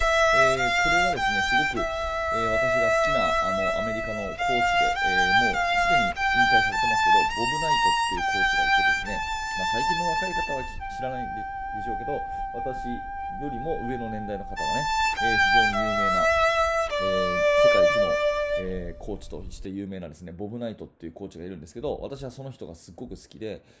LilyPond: \new Staff \with { instrumentName = "violin" } { \time 4/4 \tempo 4 = 103 e''4 f''4 g''4 e''4~ | e''2.~ e''8 f''8~ | f''8 g''4 f''4 g''4 a''8~ | a''8 ais''4. g''4. a''8~ |
a''2~ a''8 g''4.~ | g''1~ | g''4 a''4 g''4 e''4~ | e''4 d''2. | }